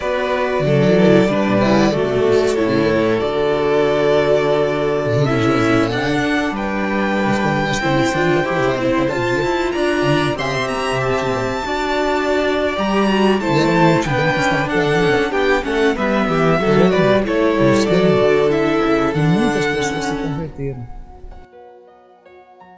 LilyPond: <<
  \new Staff \with { instrumentName = "violin" } { \time 4/4 \tempo 4 = 94 d''1 | cis''4 d''2.~ | d''16 e''4 fis''4 g''4.~ g''16~ | g''2~ g''16 a''4 ais''8.~ |
ais''16 c'''8 ais''8 a''2~ a''8. | ais''4 a''4 g''4 fis''4 | g''8 fis''8 e''4. d''8 cis''4 | d''4 e''4 fis''2 | }
  \new Staff \with { instrumentName = "violin" } { \time 4/4 b'4 a'4 b'4 a'4~ | a'1~ | a'2~ a'16 b'4.~ b'16~ | b'16 c''2. d''8.~ |
d''16 e''2 d''4.~ d''16~ | d''4 c''4 b'4 a'4 | g'8 a'8 b'8 g'8 a'8 b'8 a'4~ | a'1 | }
  \new Staff \with { instrumentName = "viola" } { \time 4/4 fis'4. e'8 d'8 e'8 fis'4 | e'4 fis'2.~ | fis'16 e'4 d'2~ d'8.~ | d'16 e'8 f'8 g'8 e'8 f'4.~ f'16~ |
f'16 g'2 fis'4.~ fis'16 | g'8 fis'8 e'4 d'2~ | d'8 cis'8 b4 fis'4 e'4 | fis'4 e'4 d'4 cis'4 | }
  \new Staff \with { instrumentName = "cello" } { \time 4/4 b4 fis4 g4 a4 | a,4 d2.~ | d16 cis'4 d'4 g4.~ g16~ | g16 c'8 d'8 e'8 c'8 f'8 e'8 d'8.~ |
d'16 c'2 d'4.~ d'16 | g4 a4 b8 cis'8 d'8 cis'8 | b8 a8 g8 e8 fis8 g8 a8 g8 | fis8 d4 cis8 d2 | }
>>